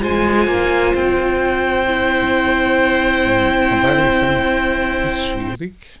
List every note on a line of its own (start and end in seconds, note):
0.00 0.47 G#3
0.00 1.85 F4
0.00 5.55 C5
0.00 0.95 G#5
0.47 0.93 A#3
0.94 5.55 C4
0.94 5.55 G5
1.86 5.55 E4